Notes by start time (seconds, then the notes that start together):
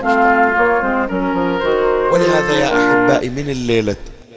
0.00 A3 C4 F4 F5
0.52 A#3 C#5
0.80 G#3 C4 C5
1.07 F#3 C#4 A#4
1.33 F3
1.59 D#3 F#4 C5
2.13 F3 F4 A4
2.44 D#4
2.65 A#2 D4 F4 A#4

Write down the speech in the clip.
إيش تعطي يا جماعة. ولهذا يا أحبائي من الليلة